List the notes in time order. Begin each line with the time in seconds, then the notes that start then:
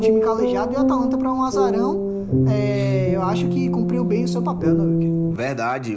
0.00 A3
0.38 B3
0.76 C4
1.51 G3
2.31 C3
3.05 F3
4.62 E3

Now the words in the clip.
time calejado e o Atalanta para um azarão, é, eu acho que cumpriu bem o seu papel, né, Wilker? Verdade.